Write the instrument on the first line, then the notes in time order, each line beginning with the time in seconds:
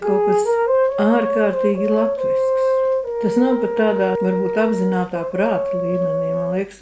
horn
0.01 G#4
0.45 A#4
0.67 C5
0.89 C#5
1.52 C5
1.74 C#5
2.17 C5
3.04 A#4
5.11 C5
5.31 C#5